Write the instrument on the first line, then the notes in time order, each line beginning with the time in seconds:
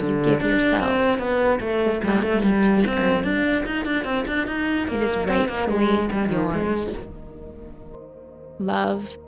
cello
0.00 D3
0.40 D4
0.79 C4
1.18 B3
1.60 A3
2.04 G3
2.22 A3
2.43 G3
2.86 C4
3.23 D4
3.65 D#4
3.85 D4
4.04 C4
4.27 D4
4.47 D#4
4.87 A#3
5.28 C4
5.48 A#3
5.68 G#3
6.11 G3
6.29 D#3
6.52 G#3